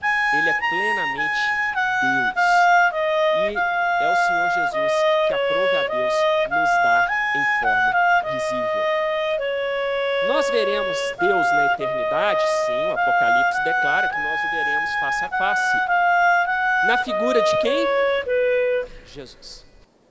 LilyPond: \new Staff \with { instrumentName = "clarinet" } { \time 4/4 \tempo 4 = 102 gis''4 ais''4 gis''4 fis''4 | f''4 dis''4 f''2 | dis''4 cis''4 dis''4 f''4 | gis''4 fis''8 f''8 dis''2 |
cis''2. f''4 | dis''2 f''4 fis''4 | gis''2 fis''4 f''4 | fis''4 dis''4 cis''4 b'4 | }